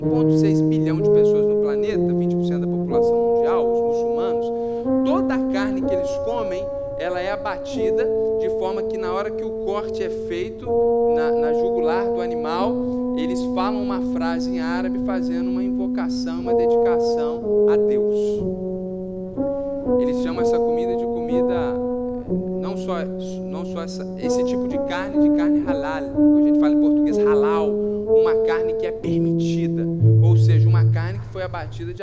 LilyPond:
\new Staff \with { instrumentName = "tuba" } { \time 4/4 \tempo 4 = 62 dis4 gis4 f4 ais4~ | ais4 c'4 cis'2 | a2. ais4~ | ais4 b2.~ |
b4 ais4 gis4 fis4 | cis'8 b8 ais4 b4 fis4~ | fis4 b8 cis'8 d'8 cis'8 d'4 | gis4 a4 e4 a,4 | }